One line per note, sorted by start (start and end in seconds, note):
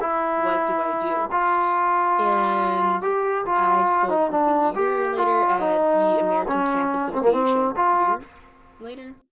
0.00 1.29 E4
1.31 3.02 F4
3.02 3.45 G4
3.45 4.09 F4
4.09 4.30 D#4
4.30 4.73 D4
4.75 5.17 G4
5.17 5.59 F4
5.59 6.46 D#4
6.47 7.12 C#4
7.13 7.21 C4
7.21 7.31 A#3
7.31 7.75 C4
7.76 8.19 F4